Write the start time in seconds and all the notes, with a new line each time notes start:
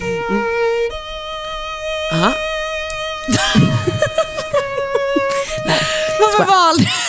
0.00 A#4
0.90 D#5
4.55 C#5
5.47 D#5